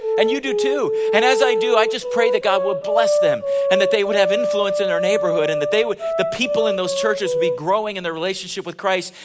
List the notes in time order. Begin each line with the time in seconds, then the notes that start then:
0.00 A4
0.43 G#4
0.79 A4
2.01 B4
2.41 C#5
2.81 D5
3.39 C#5
4.02 D5
5.99 E5
6.42 D5
6.81 C#5
7.22 B4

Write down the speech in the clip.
And you do too. And as I do, I just pray that God would bless them and that they would have influence in their neighborhood and that they would, the people in those churches would be growing in their relationship with Christ.